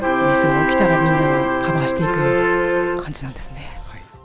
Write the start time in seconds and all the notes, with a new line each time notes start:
0.00 C3 E4 G4 C5
2.00 F3 F4 A4